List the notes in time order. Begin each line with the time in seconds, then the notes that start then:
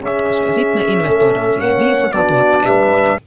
0.00 C#4 G#4 E5
1.06 A3 A4
1.59 A#3 C#5 F#5
2.12 B3 D4 F#4 D5
2.63 G3 B4 E5